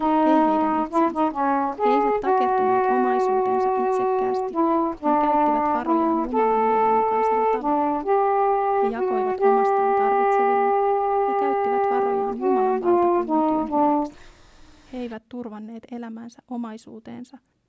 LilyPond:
\new Staff \with { instrumentName = "saxophone" } { \time 4/4 \tempo 4 = 136 dis'2 e'8 dis'8 cis'4 | gis'4 fis'2.~ | fis'2~ fis'16 e'4 d'8.~ | d'4~ d'16 e'4 a'4.~ a'16~ |
a'4~ a'16 d'4 g'4.~ g'16~ | g'16 fis'4 g'2~ g'8.~ | g'1 | fis'4 f'4 dis'4 d'4 | }